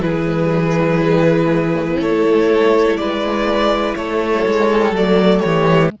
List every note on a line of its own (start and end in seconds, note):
0.00 1.97 E3
0.00 4.93 E4
0.00 2.00 G#4
0.00 1.98 B4
1.99 2.95 A3
1.99 2.98 A4
1.99 2.96 C#5
2.95 3.94 G#3
2.95 3.97 B4
2.95 3.94 D5
3.95 4.45 A3
3.95 5.44 A4
3.95 4.93 C#5
4.46 4.92 G#3
4.92 5.41 F#3
4.92 5.90 A3
4.92 5.39 D5
5.39 5.90 E3
5.39 5.90 G4
5.39 5.89 C#5